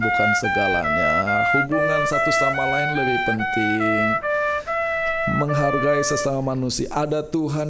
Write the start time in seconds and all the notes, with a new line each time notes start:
0.00 F5
0.43 G5
0.83 E5
1.26 F5
1.71 D5
2.12 E5
2.53 F#5
2.94 G5
3.38 F#5
3.79 E5
4.22 D5
4.66 E5
5.47 D5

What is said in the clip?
bukan segalanya, hubungan satu sama lain lebih penting, menghargai sesama manusia. Ada Tuhan